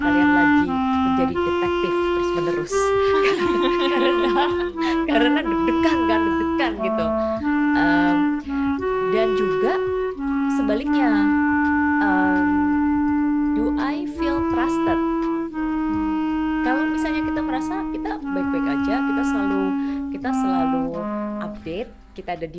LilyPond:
\new Staff \with { instrumentName = "clarinet" } { \time 4/4 \tempo 4 = 89 d'4 c'4 f'2 | g'4 f'2 e'8 d'8 | e'2 a4 d'4~ | d'8 cis'8 fis'2 cis'4 |
d'1~ | d'4 e'2 dis'4~ | dis'2. cis'4~ | cis'2 c'4 gis4 | }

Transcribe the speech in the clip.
kalian lagi menjadi detektif terus menerus karena karena deg-degan kan deg-degan gitu Em, dan juga sebaliknya em, do I feel trusted Hmm. kalau misalnya kita merasa kita baik-baik aja, kita selalu kita selalu update, kita ada di